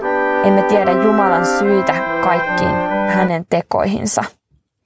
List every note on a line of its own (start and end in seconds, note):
0.00 0.82 B3
0.00 0.82 D4
0.00 1.64 G4
0.00 0.82 G5
0.82 1.23 C4
0.82 2.05 C4
0.82 1.23 E5
1.24 1.65 D4
1.24 1.65 F5
1.64 2.46 E4
1.64 2.87 C5
1.64 3.29 G5
2.05 2.46 E3
2.46 2.89 F3
2.46 3.28 D4
2.89 3.29 G3
2.89 3.29 B4